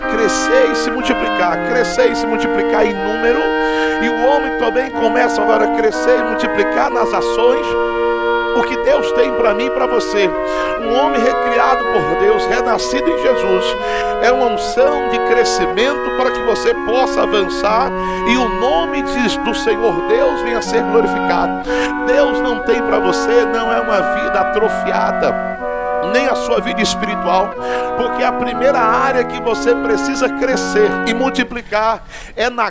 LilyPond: <<
  \new Staff \with { instrumentName = "flute" } { \time 4/4 \tempo 4 = 61 dis''4 f''2 g''4~ | g''4 f''4 dis''4 d''4~ | d''4 dis''2 f''4 | fis''4 dis''4 f''4 fis''4 |
gis''2 ais''4 gis''4~ | gis''4 fis''4 b'4 cis''4 | d''4 e''4 d''4 cis''4 | b'4 gis'2 ais'4 | }
  \new Staff \with { instrumentName = "oboe" } { \time 4/4 g'4 c''8 gis'8 ais'2~ | ais'2 fis'8 gis'8 ais'4~ | ais'2~ ais'8 c''8 cis''4~ | cis''4 b'2 cis''4 |
dis''4 cis''2.~ | cis''8 b'8 ais'4 fis'2~ | fis'2.~ fis'8 e'8 | dis'4 e'4 f'4 fis'4 | }
  \new Staff \with { instrumentName = "clarinet" } { \time 4/4 dis'2 d'4 dis'4~ | dis'4 d'4 dis'4 f'4~ | f'4 fis'2 gis'4 | fis'2 gis'4 fis'4~ |
fis'4 f'4 fis'4. dis'8 | f'4 cis'4 d'4 cis'4 | b4 ais4 b4 ais4 | b2 cis'2 | }
  \new Staff \with { instrumentName = "bassoon" } { \time 4/4 c'8 ais8 gis8 f8 ais4 dis4~ | dis4 ais4 b4 ais4~ | ais4 dis4 dis'4 cis'8 b8 | ais4 b8 ais8 gis4 ais4 |
b4 cis'4 fis4 cis'4 | cis4 fis4 b4 ais4 | gis4 fis4 b4 fis4 | b,4 e4 cis4 fis4 | }
>>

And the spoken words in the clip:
crescer e se multiplicar, crescer e se multiplicar em número, e o homem também começa agora a crescer e multiplicar nas ações o que Deus tem para mim e para você. Um homem recriado por Deus, renascido em Jesus, é uma unção de crescimento para que você possa avançar e o nome do Senhor Deus venha a ser glorificado. Deus não tem para você, não é uma vida atrofiada nem a sua vida espiritual, porque a primeira área que você precisa crescer e multiplicar é na